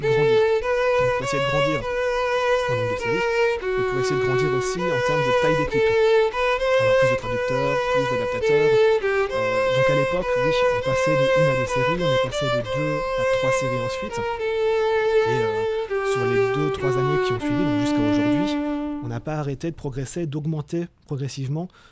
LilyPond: \new Staff \with { instrumentName = "violin" } { \time 4/4 \tempo 4 = 100 a'4 b'4 cis''4 b'4~ | b'4 ais'4 fis'2 | b'4. a'4 b'8 c''4 | b'2 a'4 g'8 c''8~ |
c''4 b'4 c''4. b'8 | c''8 d''8 c''2~ c''8 ais'8 | a'2~ a'8 g'4. | fis'4 d'2. | }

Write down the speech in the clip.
de grandir. Donc pour essayer de grandir en nombre de séries, mais pour essayer de grandir aussi en termes de taille d'équipe. Avoir plus de traducteurs, plus d'adaptateurs. Euh, donc à l'époque, oui, on passait de une à deux séries, on est passé de deux à trois séries ensuite. Et sur les deux, trois années qui ont suivi, donc jusqu'à aujourd'hui, on n'a pas arrêté de progresser, d'augmenter progressivement